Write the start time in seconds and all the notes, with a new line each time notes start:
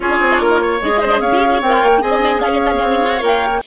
0.00 C#4 F4 G#4 C#5
0.19 C4
0.40 A#3 A#4
0.62 C#5
0.81 G#3 G#4 D#5
1.01 C5
1.20 C#4 C#5 F5
1.61 C4 A#4 G5
1.83 A#3
2.00 C4 G#4 D#5 G#5
2.40 C#4 C#5 F5
2.82 C4
3.19 A#3 A#4 G5